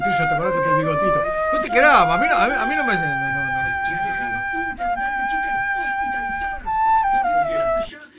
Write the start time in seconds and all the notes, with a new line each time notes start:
0.00 F5
0.42 C5
0.82 D5
1.23 D#5
1.68 F5
2.47 G5
4.78 F5
4.95 G5
6.65 A5
7.03 G5
7.23 F5
7.44 E5